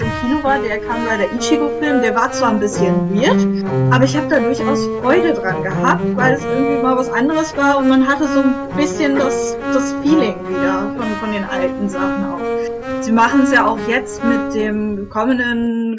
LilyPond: \new Staff \with { instrumentName = "double bass" } { \time 4/4 \tempo 4 = 131 dis'4 gis4 dis'4 ais4 | b4 c'4 f4 g4 | c4 c'8 ais8 a4 ais4 | dis8 f8 g8 dis8 ais2 |
dis'8 cis'8 c'4 cis'4 fis8 gis8 | ais4 cis'4 fis4 cis'4 | dis'4 c'4 cis'4 ais4 | c'4 cis'4 gis4 cis'4 | }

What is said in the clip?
im Kino war, der Kamen Rider Ichigo-Film, der war zwar ein bisschen weird, aber ich habe da durchaus Freude dran gehabt, weil es irgendwie mal was anderes war und man hatte so ein bisschen das, das Feeling wieder von, von den alten Sachen auch. Sie machen es ja auch jetzt mit dem kommenden